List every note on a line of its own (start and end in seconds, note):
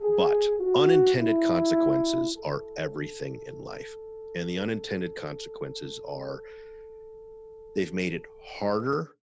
0.00 0.59 G#4
0.59 1.17 F#4
1.17 2.35 E4
2.35 8.80 A4